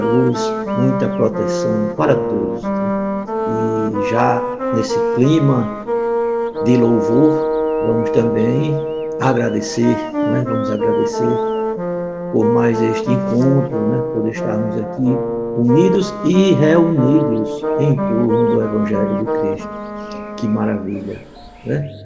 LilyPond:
\new Staff \with { instrumentName = "bassoon" } { \time 4/4 \tempo 4 = 92 ais8 a8 g4 f4 ais,4 | g4 a4 b4 c'8 ais8 | gis4 ais4 dis2~ | dis2. dis'8 d'8 |
c'8 ais8 a4 f4 ais8 a8 | g8 f8 dis4 f4 ais,4 | ais8 gis8 g4 d4 dis8 g8 | ais8 gis8 g8 dis8 gis2 | }